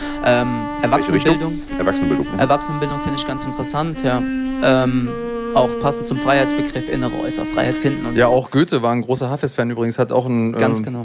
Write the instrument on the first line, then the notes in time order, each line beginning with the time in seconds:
viola
0.00 D4
1.69 C#4
2.24 D4
3.93 C4
5.05 A#3
6.15 D4
6.72 D#4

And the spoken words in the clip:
Ähm, Erwachsenenbildung. Erwachsenenbildung. Mhm. Erwachsenenbildung finde ich ganz interessant, ja. Ähm, auch passend zum Freiheitsbegriff innere äußere Freiheit finden und ja so. auch Goethe war ein großer Hafez-Fan übrigens hat auch ein ähm, genau.